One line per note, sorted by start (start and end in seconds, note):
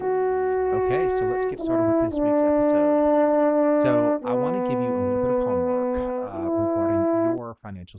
0.00 1.56 F#4
1.58 2.11 E4
2.11 4.21 D4
4.21 6.32 B3
6.33 7.38 E4